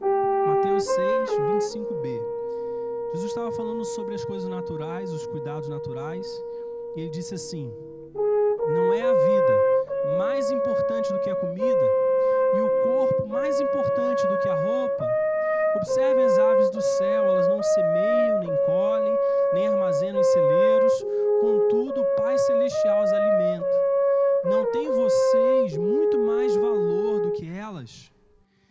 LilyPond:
\new Staff \with { instrumentName = "horn" } { \time 4/4 \tempo 4 = 70 g'4 c''8 gis'8 ais'2~ | ais'1~ | ais'4. gis'8 ais'8 c''4 cis''8~ | cis''4. c''2 cis''8~ |
cis''4. dis''4 c''4 cis''8~ | cis''8 dis''4 cis''2 c''8~ | c''8 gis'4 cis''4 dis''4 cis''8~ | cis''8 c''16 ais'16 c''4 gis'2 | }